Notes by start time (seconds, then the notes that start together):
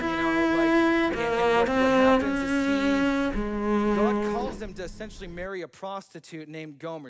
0.00 E4
1.14 A#3
1.67 C4
2.21 C#4
3.34 G#3